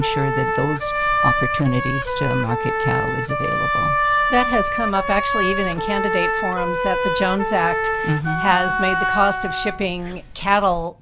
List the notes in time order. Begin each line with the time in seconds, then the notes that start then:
0.00 A4
0.80 D5
1.64 C#5
2.05 B4
2.47 A4
3.28 D5
4.92 C#5
5.76 A4
6.55 B4
7.38 A4
8.24 F#4